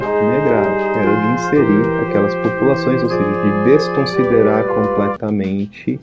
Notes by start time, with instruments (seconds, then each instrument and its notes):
0.00 tuba G#3, trombone D#4, horn G#4, trumpet C5
0.52 tuba G3
1.02 tuba F3, trombone F4
1.56 tuba E3, trombone G4, horn A#4
2.06 tuba F3, horn C5
2.56 tuba E3
3.09 tuba F3, trombone G#4, trumpet D5
4.11 tuba G3, trombone G4, horn B4
4.66 trombone F4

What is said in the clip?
que também é grave, que era de inserir aquelas populações, ou seja, de desconsiderar completamente